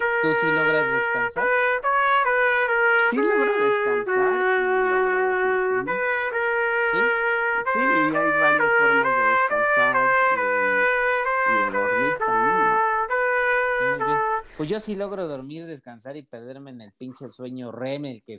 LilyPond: \new Staff \with { instrumentName = "trumpet" } { \time 4/4 \tempo 4 = 133 ais'2. b'4 | cis''4 b'4 ais'4 gis'4~ | gis'4 fis'2.~ | fis'4 b'4 ais'2~ |
ais'4 c''4 d''4 ais'4 | c''4 d''4 c''4 b'4~ | b'4 c''4 b'4 a'4~ | a'4 b'2 a'4 | }